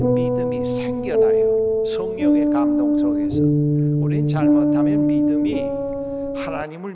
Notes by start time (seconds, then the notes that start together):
0.00 B3
1.10 A3
2.18 D4
3.32 D3
4.38 D4
5.52 C#4